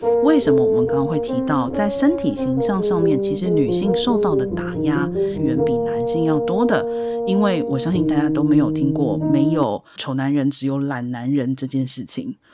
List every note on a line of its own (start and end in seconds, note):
0.02 0.44 A#3
0.44 0.87 A3
0.87 1.28 A#3
1.28 1.71 C4
1.73 2.36 C#4
2.36 2.57 C4
2.57 2.77 A#3
2.77 2.98 G#3
2.98 3.41 G3
3.44 3.65 G#3
3.67 3.84 F3
3.84 4.05 A#3
4.08 4.29 G#3
4.29 4.50 G3
4.51 4.72 F3
4.74 4.93 D#3
4.93 5.13 F3
5.13 5.35 G3
5.35 5.57 D#3
5.57 7.92 A#3
7.94 9.20 D#3
9.20 9.63 D#4